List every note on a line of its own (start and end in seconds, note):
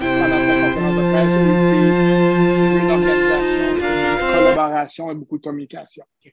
0.00 0.75 C3
0.00 0.75 E4
0.00 3.81 C5
0.00 0.76 G5
0.75 3.02 F3
0.75 4.55 F4
0.75 3.80 A5
3.02 3.38 F4
3.38 3.76 D#4
3.79 4.17 D4
3.79 4.20 A#4
3.79 4.56 F5
4.20 4.57 C4
4.20 4.57 C5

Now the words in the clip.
pendant sa conférence de presse où il dit Je veux une organisation où il y a beaucoup de collaboration et beaucoup de communication.